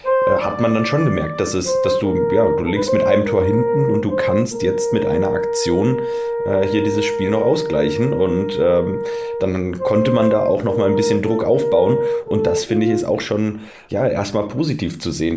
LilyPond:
\new Staff \with { instrumentName = "horn" } { \time 4/4 \tempo 4 = 147 c''4 d''2. | c''4 ais'4. a'16 b'16 c''4 | ais'2 c''4 ais'4~ | ais'1~ |
ais'1~ | ais'1 | c''2 ais'4. a'8 | ais'2 a'4 f'4 | }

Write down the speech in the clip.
äh, hat man dann schon gemerkt, dass es, dass du, ja, du liegst mit einem Tor hinten und du kannst jetzt mit einer Aktion äh, hier dieses Spiel noch ausgleichen. Und ähm, dann konnte man da auch noch mal ein bisschen Druck aufbauen. Und das finde ich ist auch schon ja erstmal positiv zu sehen.